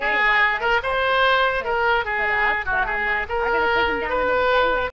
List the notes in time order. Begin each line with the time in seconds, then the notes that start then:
0.01 G#4
0.60 A#4
0.82 C5
1.64 A#4
2.04 G#4
2.65 F#4
2.86 G#4
3.28 A#4
4.09 B4